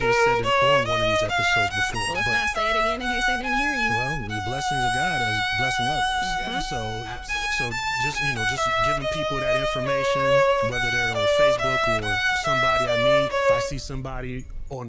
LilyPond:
\new Staff \with { instrumentName = "violin" } { \time 4/4 \tempo 4 = 140 ais'4 cis''4 dis''4 f''4 | fis''8 ais''8 gis''4 e''4 fis''4 | gis''2 fis''2~ | fis''1~ |
fis''4 gis''4 a''4 gis''8 fis''8 | e''4 dis''2 cis''4~ | cis''4 fis''4 d''4 e''4 | fis''4 e''4 d''4 cis''4 | }